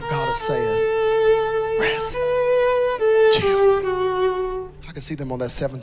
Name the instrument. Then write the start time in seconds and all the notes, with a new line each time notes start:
violin
0.00 A#4
0.39 A4
2.13 B4
2.98 A4
3.41 G4
3.83 F#4